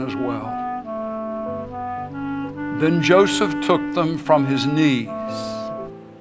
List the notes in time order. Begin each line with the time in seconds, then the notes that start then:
0.00 C#4
0.40 B3
0.82 A3
1.67 B3
2.09 C#4
2.53 D4
4.22 C#4
5.03 A3